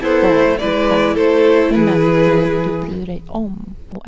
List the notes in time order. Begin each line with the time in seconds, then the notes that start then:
0.00 B3 E4 A4 C5
0.31 A3
0.58 G#3 E4 B4 D5
1.14 A3 A4 C5
1.72 E3 G#4 B4